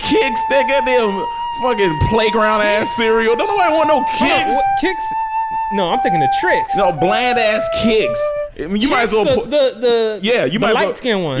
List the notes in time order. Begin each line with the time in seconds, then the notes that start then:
0.00 A5
1.01 A#5
3.25 A5
4.28 G5
4.82 A5
5.89 G5
6.40 A5
6.67 G5
6.95 F#5
7.43 E5
7.99 D5